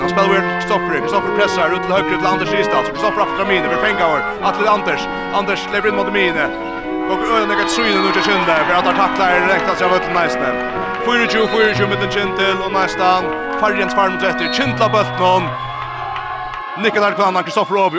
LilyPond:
<<
  \new Staff \with { instrumentName = "trumpet" } { \time 4/4 \tempo 4 = 123 c''2 cis''2 | fis''4 dis''4 cis''4 dis''4 | f''4 fis''2.~ | fis''2. gis''4~ |
gis''4 a''4 gis''8 fis''8 e''4 | fis''8 e''8 dis''4 cis''4 dis''4~ | dis''4 cis''4 b'4 cis''4 | dis''1 | }
  \new Staff \with { instrumentName = "oboe" } { \time 4/4 a'2 ais'2 | dis''8 cis''8 c''4 gis'8 ais'8 b'4~ | b'4 ais'2. | b'4. ais'8 b'2~ |
b'4 cis''4 dis''4 cis''4~ | cis''4. b'8 ais'8 cis''4 b'16 ais'16 | b'4 ais'4 gis'4 fis'4~ | fis'1 | }
  \new Staff \with { instrumentName = "saxophone" } { \time 4/4 f'2. fis'4 | ais'4 dis'4 e'4 fis'4 | gis'4 cis'2. | dis'4 e'4 fis'4 e'4~ |
e'2 dis'4 gis'4 | fis'1~ | fis'2 dis'8 e'8 dis'8 cis'8 | b1 | }
  \new Staff \with { instrumentName = "tuba" } { \time 4/4 f2 ais8 gis8 fis8 f8 | dis4 gis4 cis'4 b4 | gis4 fis2. | b4 cis'4 dis'4 e'4 |
dis'4 cis'4 c'4 cis'8 b8 | ais4 b4 fis8 ais8 b4 | b,4 fis4 gis4 ais4 | b2 b,2 | }
>>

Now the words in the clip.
Han spelar väl Kristoffer. Kristoffer pressar ut till höger till Anders Ristad. Så Kristoffer efter Ramine. Vi pengar vår. Atle Anders. Anders lever in mot Mine. Och öden ett synen nu till Kindle. För att han tacklar ränkt sig av Ötlen Näsnen. 4-2-4-2 mot. Och nästan Farjens farm mot rätter. Kindla Bötnon. Nicken där kvar Kristoffer Ovi.